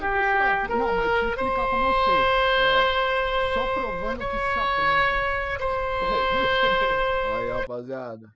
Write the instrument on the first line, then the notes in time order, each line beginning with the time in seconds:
oboe
0.00 G4
0.68 A#4
1.36 C5
4.19 C#5
5.59 C5